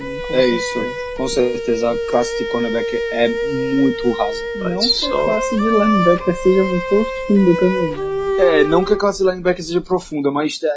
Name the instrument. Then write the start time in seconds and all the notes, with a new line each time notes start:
viola
0.00 B4
1.17 A#4
5.01 C5
5.58 D5
6.19 C5
7.35 B4
7.95 G4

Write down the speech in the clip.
Mim, é certeza. isso. Com certeza. A classe de cornerback é muito rasa. Não que a classe de linebacker seja muito profunda também, né? Mas... É, não que a classe de linebacker seja profunda, mas